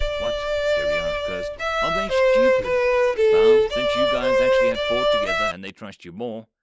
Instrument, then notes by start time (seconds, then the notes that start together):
violin
0.00 D5
1.59 E5
2.09 C5
2.63 B4
3.17 A4
3.69 D5
4.21 C5
4.74 D5
5.26 E5